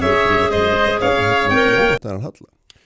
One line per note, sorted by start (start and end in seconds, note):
0.00 0.49 C#4
0.00 1.50 G#4
0.00 0.50 C#5
0.00 0.50 E5
0.49 0.99 G#3
0.49 1.00 C5
0.49 0.99 D#5
1.00 1.49 C#4
1.00 1.98 C#5
1.00 1.49 F5
1.49 1.74 C4
1.49 1.98 A#4
1.49 1.98 G5
1.76 1.98 A#3